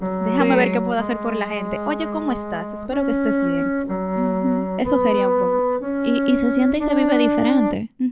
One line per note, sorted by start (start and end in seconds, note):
0.00 0.96 F#3
0.96 2.89 G#3
2.89 3.85 C#4
3.88 4.83 F#3
4.83 5.80 B3
5.80 6.77 C#4
6.78 7.74 D4